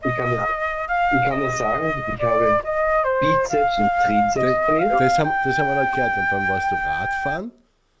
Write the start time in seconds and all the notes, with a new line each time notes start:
0.01 D#5
0.88 F5
1.30 D#5
2.18 D5
2.63 D#5
3.03 C5
3.49 F5
4.36 D#5
4.78 F5
5.23 G5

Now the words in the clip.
Ich kann das, ich kann das sagen, ich habe Bizeps und Trizeps Das, trainiert. das, haben, das haben wir noch gehört. Und dann warst du Radfahren